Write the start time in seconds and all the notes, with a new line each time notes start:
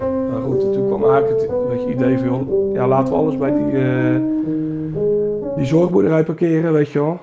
0.00 C4
0.50 G3
0.99 A3
1.48 B3
1.96 C4
2.49 G3
2.95 C4
3.45 D4
3.94 D#4
4.43 D#3
4.94 G#3
5.41 C#4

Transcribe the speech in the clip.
Hoek. Nou goed, en toen kwam eigenlijk het weet je, idee van, joh, ja, laten we alles bij die, eh, die zorgboerderij parkeren, weet je wel.